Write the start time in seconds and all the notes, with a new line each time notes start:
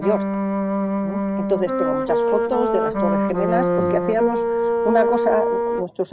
0.00 G3
1.65 C4
2.07 A#3
2.50 A3
2.93 G3
3.32 F3
4.16 A#3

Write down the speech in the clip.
York entonces tengo muchas fotos de las Torres Gemelas porque mm. hacíamos una cosa, nuestros